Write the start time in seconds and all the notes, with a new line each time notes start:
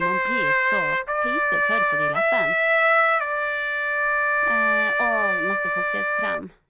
0.00 C5
1.07 D5
2.14 E5
3.19 D5